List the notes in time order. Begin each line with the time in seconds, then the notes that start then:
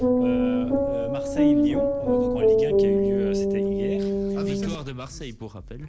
0.00 B3
0.70 C#4
1.36 D4
1.73 C#4
2.06 B3
2.40 A3
2.69 G3